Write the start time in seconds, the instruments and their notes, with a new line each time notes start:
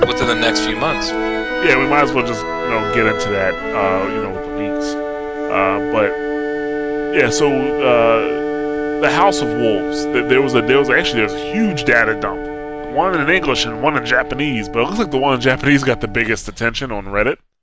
0.00 bassoon B3, cello D#4, viola B4, oboe F#5
0.37 bassoon A3
0.73 bassoon G#3, cello E4, oboe G#5
1.07 bassoon A3, oboe F#5
1.43 bassoon B3, cello D#4
1.80 viola A4
2.15 bassoon E3, cello B3, viola G#4, oboe E5
3.57 bassoon A3, cello C#4, viola A4
4.28 cello D4, bassoon D4, oboe F#5
6.45 bassoon D3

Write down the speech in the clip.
within the next few months. Yeah, we might as well just you know get into that. Uh, you know, with the leaks. Uh, but yeah, so uh, the House of Wolves. th- There was a there was actually there's a huge data dump. One in English and one in Japanese, but it looks like the one in Japanese got the biggest attention on Reddit.